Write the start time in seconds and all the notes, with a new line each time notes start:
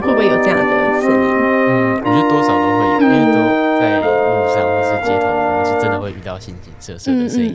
0.00 B3 D#4 G4 D5
0.54 D4
1.01 C4 D#5
2.03 D4 F4 A#4 A#5
3.00 D#4 G5
4.01 A3 C5 F5
5.02 A#3 D4 A#4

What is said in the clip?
会不会有这样的声音？嗯，我觉得多少都会有，嗯、因为都在路上或是街头，我们是真的会遇到形形色色的声音。